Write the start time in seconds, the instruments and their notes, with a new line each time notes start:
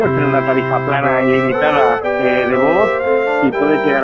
0.00 tuba C3, trombone E4, horn G4, trumpet C5
1.01 tuba C4, trombone G4, horn C5, trumpet E5
1.49 tuba B3, trombone A4, trumpet F#5
1.77 tuba A3
2.00 tuba B3, trombone G4, horn D5, trumpet G5
2.49 tuba C4, horn C5, trumpet E5
2.80 tuba A#3
2.99 tuba A3, trombone C4, trumpet F5
3.25 trombone D4
3.48 tuba G3, trombone E4, horn A#4, trumpet G5